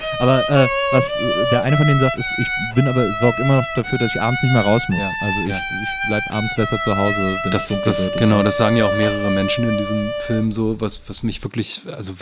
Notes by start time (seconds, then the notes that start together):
0.00 D#5
0.53 C#5
1.08 D5
1.68 E5
2.17 F#5
2.75 E5
3.83 F#5
4.90 A5
5.48 G5
6.32 F#5
6.57 E5
7.69 D5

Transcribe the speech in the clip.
Aber äh, was der eine von denen sagt, ist, ich bin aber sorge immer noch dafür, dass ich abends nicht mehr raus muss. Ja, Also ich, ja. ich bleibe abends besser zu Hause, wenn es Das, dunkel das, wird. genau, so. das sagen ja auch mehrere Menschen in diesem Film so, was, was mich wirklich, also